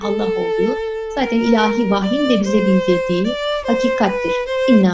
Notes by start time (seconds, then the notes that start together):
0.01 A4
1.19 A#4
2.02 D5
2.44 C5
3.24 D5
3.63 C5
4.05 B4
4.46 C5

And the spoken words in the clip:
Allah olduğu zaten ilahi vahyin de bize bildirdiği hakikattir. İnna